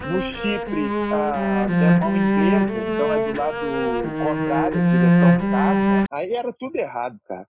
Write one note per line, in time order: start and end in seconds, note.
0.00 0.33 C4
0.34 0.66 A#3
0.66 1.33 G#3
1.35 1.68 G3
1.68 2.02 F3
2.03 2.68 G3
2.68 3.35 A3
3.36 4.04 A#3
4.04 4.71 D#3
4.73 5.39 F3
5.39 6.06 G3